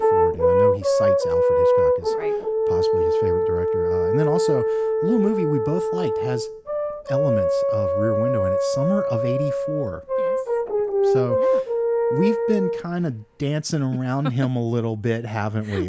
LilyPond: \new Staff \with { instrumentName = "horn" } { \time 4/4 \tempo 4 = 149 a'4 b'4 cis''4 b'4~ | b'4 a'8 gis'8 a'2~ | a'1~ | a'1~ |
a'8 d''4 cis''2~ cis''8~ | cis''1~ | cis''4 c''4 ais'8 gis'8 g'4 | c''4 ais'2. | }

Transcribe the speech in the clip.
forward, and I know he cites Alfred Hitchcock as Right. possibly his favorite director. Uh, and then also a little movie we both liked has elements of Rear Window and it's Summer of '84. Yes. So Yeah. we've been kind of dancing around him a little bit, haven't we?